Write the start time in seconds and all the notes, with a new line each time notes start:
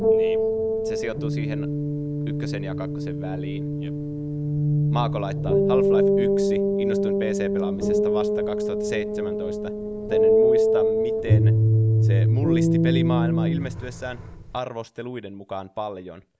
0.00 A3
1.15 D3
5.48 G3
7.80 G#3
10.09 A3
11.28 A2
12.42 E3